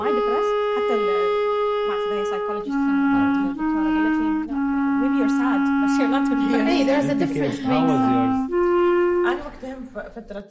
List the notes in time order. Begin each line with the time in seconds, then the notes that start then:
0.00 G#4
2.65 C#4
3.55 D#4
4.49 C#4
7.60 C4
8.48 F4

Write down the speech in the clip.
I depressed حتى ال- ما أعرف إذا هي psychologist يسموها. الدكتورة قالت لي لا يعني maybe you're sad بس you're not depressed. اي there's a difference. How was between- yours؟ أنا وقتها هم فترة